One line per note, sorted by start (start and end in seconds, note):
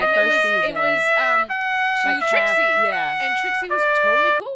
0.00 0.72 D#5
0.75 1.48 E5
1.48 2.20 F#5
2.20 2.92 E5
2.92 3.65 F#5
3.69 4.40 D5